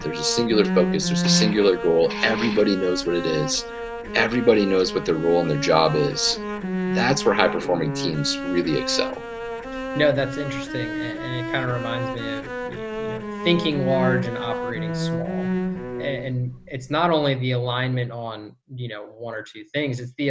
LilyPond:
\new Staff \with { instrumentName = "cello" } { \time 4/4 \tempo 4 = 118 ais4 fis4 f4 ais4 | gis4 cis'4 c'4 ais4 | gis8 ais8 c'8 gis8 cis'4. c'8 | ais8 gis8 fis4 gis4 cis4 |
cis'4 c'4 ais4 c'4 | cis'4 dis'4 e'4 c'4 | cis'8 b8 a4 gis4 fis4 | b4 e4 fis4 b,4 | }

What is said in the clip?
There's a singular focus. There's a singular goal. Everybody knows what it is. Everybody knows what their role and their job is. That's where high performing teams really excel. No, that's interesting, and it kind of reminds me of you know thinking large and operating small. And it's not only the alignment on you know one or two things; it's the